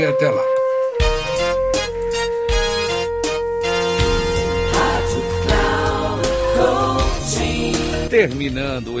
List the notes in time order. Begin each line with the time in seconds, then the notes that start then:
0.00 C5
0.92 A#4
1.24 C5
1.84 A#4
6.15 C5